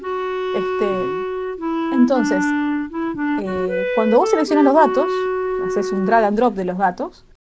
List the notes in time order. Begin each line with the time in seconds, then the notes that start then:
0.00 F#4
1.58 E4
2.10 D4
2.89 E4
3.14 D4
3.44 F#4
3.67 B4
4.19 A4
4.47 G4
4.73 F#4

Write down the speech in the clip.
Este, uh -huh. Entonces, eh, cuando vos seleccionas los datos, haces un drag and drop de los datos,